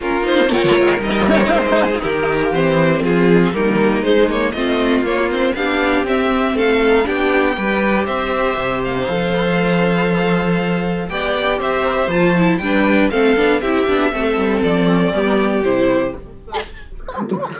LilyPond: <<
  \new Staff \with { instrumentName = "violin" } { \time 4/4 \tempo 4 = 119 ais'8 c''8 cis''4 dis''8 cis''8 c''4 | ais'4 c''4 gis'4 ais'4 | c''8 cis''8 dis''4 cis''8 c''8 f''4 | e''4 f''4 g''2 |
e''4. f''2~ f''8~ | f''2 g''4 e''4 | a''4 g''4 f''4 e''4~ | e''4 d''2 c''4 | }
  \new Staff \with { instrumentName = "violin" } { \time 4/4 f'4 ais'2~ ais'8 gis'8 | g'2 f'4 dis'4~ | dis'4 f'2 g'4~ | g'4 a'4 g'4 b'4 |
c''1~ | c''2 d''4 c''4~ | c''4 b'4 a'4 g'4 | a'2 g'2 | }
  \new Staff \with { instrumentName = "viola" } { \time 4/4 cis'8 dis'8 f'4 dis'2~ | dis'4 c'2 ais4 | gis8 ais8 c'4 ais8 c'8 d'4 | c'2 d'4 g'4~ |
g'2 a'2~ | a'2 g'2 | f'8 e'8 d'4 c'8 d'8 e'8 d'8 | c'2 b4 e'4 | }
  \new Staff \with { instrumentName = "cello" } { \time 4/4 ais4. gis8 g4 gis4 | dis4 e4 f4 g4 | gis4 a4 ais4 b4 | c'4 a4 b4 g4 |
c'4 c4 f2~ | f2 b4 c'4 | f4 g4 a8 b8 c'8 b8 | a8 g8 f4 g4 c4 | }
>>